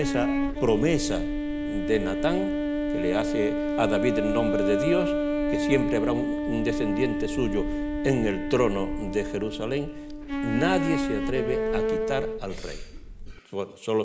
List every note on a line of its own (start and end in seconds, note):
0.00 0.53 C#4
0.54 10.27 D4
10.27 11.33 C#4
11.33 12.38 A3